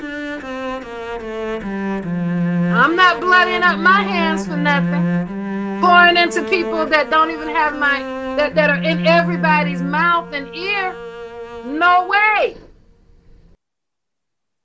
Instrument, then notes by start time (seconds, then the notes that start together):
cello
0.00 D4
0.41 C4
0.82 A#3
1.20 A3
1.62 G3
2.03 F3
2.82 A#3
3.23 A3
3.63 G3
4.45 F3
5.26 G3
6.10 A3
6.88 A#3
7.70 C4
8.52 F3
10.11 A#3